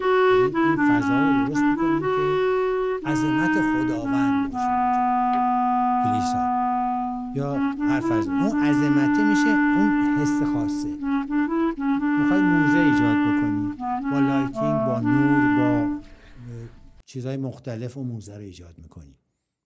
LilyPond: \new Staff \with { instrumentName = "clarinet" } { \time 4/4 \tempo 4 = 120 fis'4 e'8 d'8 cis'4 d'8 e'8 | fis'2 dis'2 | cis'4 b2.~ | b2. cis'8 d'8 |
e'8 cis'8 d'2.~ | d'2 cis'8 d'8 e'8 cis'8 | d'2.~ d'8 b8 | cis'4 a4 d'2 | }